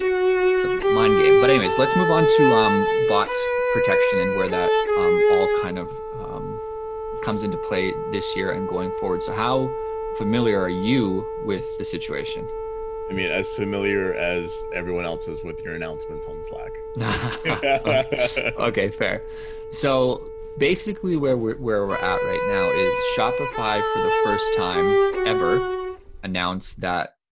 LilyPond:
\new Staff \with { instrumentName = "violin" } { \time 4/4 \tempo 4 = 74 fis'4 g'4 a'2 | b'4. a'8 gis'4 a'4~ | a'1~ | a'1~ |
a'1~ | a'1~ | a'2. b'4~ | b'4 a'4. g'8 fis'4 | }